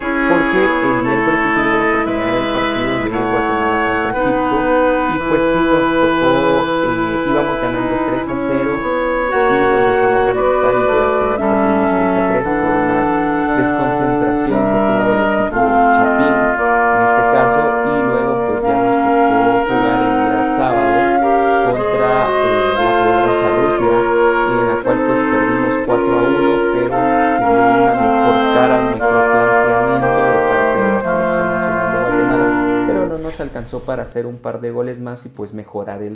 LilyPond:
<<
  \new Staff \with { instrumentName = "flute" } { \time 4/4 \tempo 4 = 58 cis''4. dis''8 e''4 fis''4~ | fis''4 gis''2.~ | gis''4 fis''4 d''4 e''4 | fis''2 e''8 dis''8 f''8 dis''8 |
d''2 f''4 fis''4 | f''4 dis''4 f''8 dis''8 cis''4 | c''4 ais'4 f''4. dis''8 | d''4 c''2 ais'4 | }
  \new Staff \with { instrumentName = "oboe" } { \time 4/4 gis'4 a'4 b'4 cis''4 | b'1 | cis''2 b'4 a'4~ | a'2 ais'4 f'4~ |
f'2 ais'2 | gis'8 ais'8 c''2 ais'4 | a'4 ais'4 a'8 ais'8 c''4 | f'4 g'4 f'2 | }
  \new Staff \with { instrumentName = "clarinet" } { \time 4/4 e'1 | dis'4 e'2.~ | e'4 fis'2 cis'4 | d'2. c'4 |
ais2 cis'4 dis'4 | f'8 g'8 gis'8 fis'8 f'2 | dis'4 f'4 dis'8 cis'8 c'4 | ais4. a16 g16 a4 d'4 | }
  \new Staff \with { instrumentName = "bassoon" } { \time 4/4 cis'8 b8 a4 gis4 a4 | b4 e2 e'8 dis'8 | cis'8 b8 ais4 b8 a8 g8 fis8 | e4 d4 g4 a4 |
ais2. c'4 | cis'4 gis4 a4 ais4 | c'4 cis'4 c'8 ais8 a4 | ais4 dis4 f4 ais,4 | }
>>